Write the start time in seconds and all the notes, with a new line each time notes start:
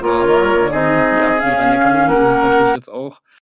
0.00 A#3 F4 A#4 C#5
0.70 C4 D#4 G#4 D#5
1.37 C#4 F5
2.07 A#3 A#4 F#5